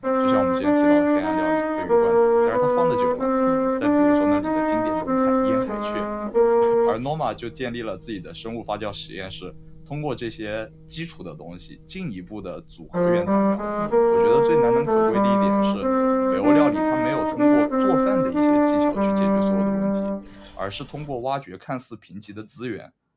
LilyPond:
\new Staff \with { instrumentName = "bassoon" } { \time 4/4 \tempo 4 = 95 c'4 d'4 dis'4 ais4 | b4 c'4 d'4 dis'4 | c'4 gis4 ais4 dis4~ | dis1~ |
dis1~ | dis8 f8 g8 gis8 ais4. a8 | g4 c'4 d'8 dis'4 d'8 | c'4 d'4 g2 | }